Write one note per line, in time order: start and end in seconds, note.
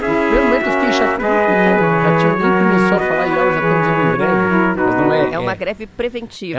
0.00 0.59 C#4
0.00 0.62 E4
0.00 0.61 G#4
0.00 1.20 E5
0.61 1.20 A#3
0.61 1.19 C#4
0.61 1.18 F#4
1.18 1.48 G#3
1.18 2.37 G#4
1.18 2.37 B4
1.18 1.81 D#5
1.48 1.78 F#3
1.79 2.37 E3
1.79 2.97 C#5
2.37 2.97 F#3
2.37 3.56 F#4
2.37 3.00 A#4
2.97 3.61 B3
2.97 4.19 B4
2.97 3.27 D#5
3.30 4.76 C#5
3.60 4.18 E3
3.60 4.16 G#4
4.16 4.75 F#3
4.16 4.46 F#4
4.16 4.76 A#4
4.47 4.75 E4
4.75 5.34 B2
4.75 5.35 D#4
4.75 5.36 F#4
4.75 5.36 B4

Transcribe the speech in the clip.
É. Primeiro momento eu fiquei chato, falei, coitado, o Ratinho nem começou a falar em aula, já estão dizendo em greve, mas não é... É uma é, greve preventiva.